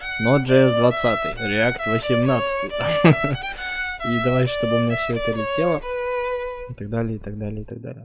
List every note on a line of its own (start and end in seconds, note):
0.00 0.44 F#5
0.48 0.90 D5
0.90 1.35 E5
1.36 1.78 F#5
1.78 2.00 E5
2.02 2.24 D5
2.24 2.69 C#5
2.69 3.11 D5
3.11 3.33 E5
3.34 3.42 F#5
3.42 3.53 G5
3.57 3.99 F#5
3.99 4.43 E5
4.45 4.90 D5
4.90 5.12 E5
5.15 5.35 D5
5.35 5.79 C#5
5.82 6.71 B4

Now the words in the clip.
Node.js 20, React 18, там. и давай, чтобы у меня все это летело. и так далее, и так далее, и так далее.